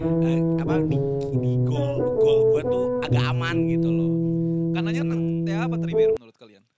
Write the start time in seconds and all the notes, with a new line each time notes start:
0.00 E3
0.66 D#3
0.89 C#3
1.32 B2
1.74 C#4
1.98 B3
2.15 A3
2.63 B3
3.09 B2
3.50 E3
5.92 A3